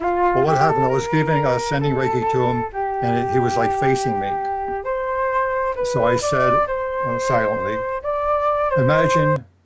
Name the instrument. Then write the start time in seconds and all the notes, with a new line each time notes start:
flute
0.00 F4
0.46 G4
0.68 A4
0.89 A#4
1.80 A4
2.72 G4
4.84 C5
5.75 B4
6.21 D5
6.67 C5
8.02 D5
8.70 C5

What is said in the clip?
Well, what happened? I was giving, uh, sending Reiki to him, and it, he was like facing me. So I said uh, silently, "Imagine